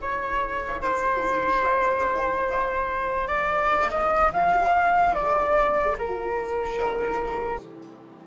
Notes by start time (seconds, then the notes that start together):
0.01 C#5
0.81 C5
3.27 D5
3.90 D#5
4.33 F5
5.14 D5
5.97 A#4